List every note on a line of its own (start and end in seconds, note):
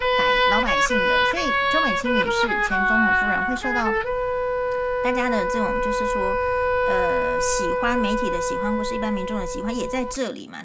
0.00 0.66 B4
0.66 0.89 C#5
0.89 1.34 B4
1.35 2.03 C#5
2.04 2.25 B4
2.25 2.47 A#4
2.47 2.69 G#4
2.69 3.59 F#4
3.62 3.83 G#4
3.83 4.04 A4
4.04 10.13 B4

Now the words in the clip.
百老百姓的。所以，周美青女士前总统夫人会受到大家的这种，就是说，呃，喜欢媒体的喜欢，或是一般民众的喜欢，也在这里嘛。